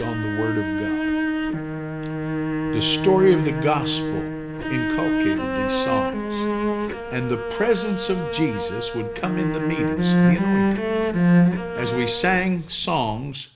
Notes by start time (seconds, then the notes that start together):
0.00 D#4
1.53 D#3
4.62 D#4
5.37 C4
6.13 G#3
6.92 A#3
9.22 D#3
9.97 F3
10.37 G3
10.76 A3
11.14 F3
11.56 A#3